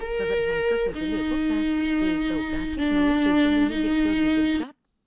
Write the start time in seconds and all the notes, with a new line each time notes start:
0.00 A#4
0.94 D#4
2.78 D4
3.70 D#4